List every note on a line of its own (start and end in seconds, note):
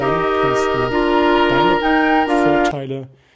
0.00 0.89 D#4
0.00 0.91 G4
0.00 2.70 A#4
0.00 0.91 D#5
0.89 1.80 D4
0.89 1.80 F4
0.89 1.81 A#5
1.80 2.26 D#4
1.80 2.27 G5
2.26 2.71 D4
2.26 2.71 F4
2.26 2.71 F5